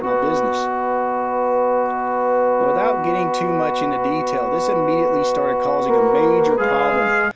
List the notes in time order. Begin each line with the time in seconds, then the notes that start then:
0.00 B3 F#4 B4 D#5
5.87 A#3
6.57 G#3 G#4 F5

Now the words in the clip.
my business. Without getting too much into detail, this immediately started causing a major problem